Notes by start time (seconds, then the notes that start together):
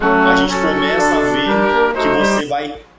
0.00 F#3 A3 C#4 F#4
0.46 C#4 F#4 A4
0.96 D3 D4
1.45 G3 G4 A#4
1.72 A#3
1.94 A3 D#4 F#4 C5
2.17 G3 G4